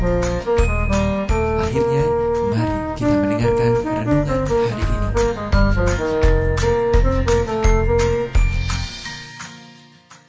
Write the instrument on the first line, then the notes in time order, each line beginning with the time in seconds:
bassoon
0.00 F3
0.45 A#3
0.66 G#3
0.88 G3
1.28 A3
1.73 A#3
2.56 D#4
3.00 D4
3.42 A#3
3.83 D#4
4.05 D4
4.27 C4
4.48 A#3
4.69 G#3
5.13 A#3
5.35 G#3
5.51 G3
5.76 F3
5.97 D#3
6.60 A#3
7.02 C4
7.25 A#3
7.45 A3
7.86 A#3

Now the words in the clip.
Akhirnya, mari kita mendengarkan renungan hari ini.